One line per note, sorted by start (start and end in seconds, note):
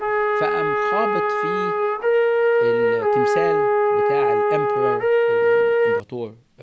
0.00 2.00 G#4
2.02 3.01 A#4
3.01 5.00 G#4
5.00 6.00 A#4